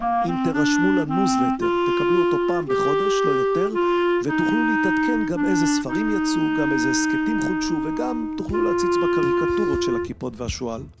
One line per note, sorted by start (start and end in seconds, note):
0.00 0.26 A#3
0.26 0.52 C4
0.52 1.05 D4
1.06 1.58 C4
1.58 2.65 F4
2.67 3.71 G4
3.71 4.25 F4
4.25 5.31 D#4
5.31 5.85 D4
5.85 8.50 D#4
8.50 10.08 F4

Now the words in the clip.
אם תירשמו לניוזלטר, תקבלו אותו פעם בחודש, לא יותר, ותוכלו להתעדכן גם איזה ספרים יצאו, גם איזה הסכתים חודשו, וגם תוכלו להציץ בקריקטורות של הכיפות והשועל.